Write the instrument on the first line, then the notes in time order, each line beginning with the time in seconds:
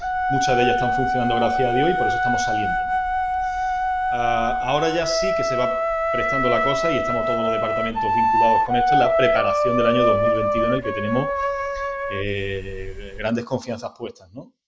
flute
0.00 F#5
5.01 E5
7.94 A5
8.67 F#5
9.03 E5
9.36 D5
10.82 C#5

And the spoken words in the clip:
Muchas de ellas están funcionando gracias a Dios y por eso estamos saliendo. Ah, ahora ya sí que se va prestando la cosa y estamos todos los departamentos vinculados con esto, la preparación del año 2022 en el que tenemos eh, grandes confianzas puestas, ¿no?